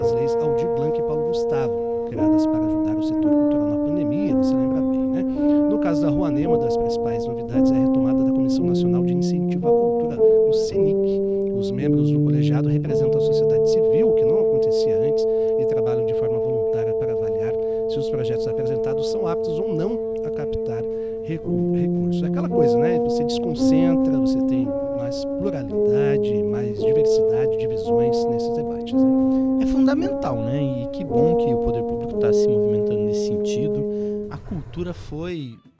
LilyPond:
\new Staff \with { instrumentName = "tuba" } { \time 4/4 \tempo 4 = 56 ais2 dis'4 d'4 | c'4 d'4 ais4 c'4 | f4 ais8 a8 g4 d4 | a1~ |
a1 | f4 ais4 c'4 cis'4 | gis4 a4 ais4 c'4 | cis'4 ais4 gis2 | }